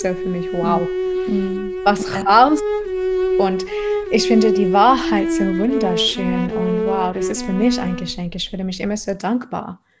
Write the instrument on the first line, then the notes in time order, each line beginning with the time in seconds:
viola
0.00 F#4
2.46 G#4
2.84 F#4
3.67 G#4
4.06 F#4
4.87 E4
5.68 A3
6.14 B3
6.49 A3
7.15 F#3
7.34 B3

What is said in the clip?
so für mich, wow, mhm. was raus. Und ich finde die Wahrheit so wunderschön und wow, das ist für mich ein Geschenk. Ich fühle mich immer so dankbar